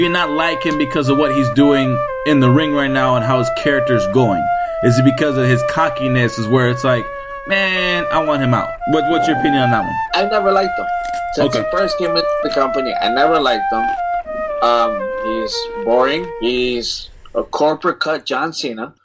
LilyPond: \new Staff \with { instrumentName = "flute" } { \time 4/4 \tempo 4 = 116 c''2 d''4 e''8 d''8 | c''4. d''8 e''4 d''4 | f''4 e''4 d''2 | cis''2. d''4 |
e''4 f''4 g''4 a''8 f''8~ | f''2 dis''4 d''4 | e''4 f''4 g''4 f''8 dis''8 | d''4 c''4 ais'2 | }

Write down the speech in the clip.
you not like him because of what he's doing in the ring right now and how his character's going? Is it because of his cockiness? Is where it's like, man, I want him out. What, what's your opinion on that one? I never liked him since Okay. he first came into the company. I never liked him. Um, he's boring. He's a corporate cut John Cena.